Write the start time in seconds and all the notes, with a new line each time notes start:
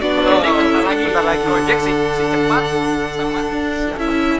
0.00 B3 D4 F#4 D5
0.40 C#4 E4 A4 E5
0.85 D4 F#5
1.32 D3
3.51 D4
3.96 C#4 E4 E5